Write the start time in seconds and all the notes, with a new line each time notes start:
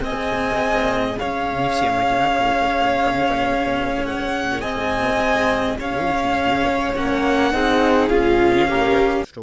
0.00 C4 G#4 D#5 G#5
1.18 C#4 C#5 F5
4.04 F#5
4.60 C4 D#5 G#5
5.79 C#4 C#5 F5
6.94 A#3 C#4 F#5
7.52 C4 D#4 G#4
8.08 C#4 F4 F5
8.68 G4 A#4